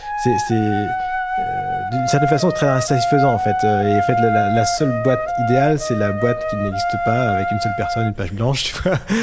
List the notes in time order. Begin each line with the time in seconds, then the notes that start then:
0.00 G#5
0.48 F#5
1.90 F5
2.38 D#5
2.87 F5
3.34 F#5
3.82 F5
4.78 D#5
5.26 F5
5.77 D#5
6.70 F5